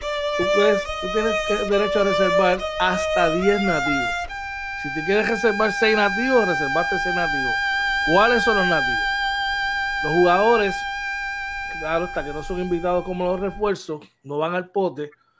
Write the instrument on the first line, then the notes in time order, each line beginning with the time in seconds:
violin
0.01 D5
0.85 D#5
1.71 D5
2.59 D#5
3.41 F5
4.29 G5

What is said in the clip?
Tú, tú tienes que- derecho a reservar hasta 10 nativos. Si te quieres reservar 6 nativos, reservaste 6 nativos. ¿Cuáles son los nativos? Los jugadores, claro, hasta que no son invitados como los refuerzos, no van al pote.